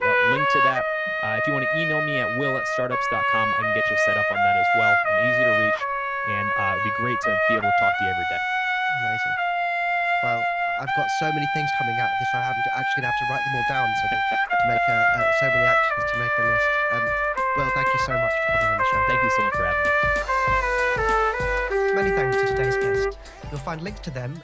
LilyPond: \new Staff \with { instrumentName = "trumpet" } { \time 4/4 \tempo 4 = 83 b'8 cis''8 dis''2. | cis''4 dis''4 f''4 dis''4 | cis''2 dis''8 f''8 fis''4~ | fis''4 f''2 g''4~ |
g''2 gis''4 g''4 | f''4 e''4 d''2 | c''4 e''4 c''4 d''4 | c''8 b'8 a'8 b'8 g'2 | }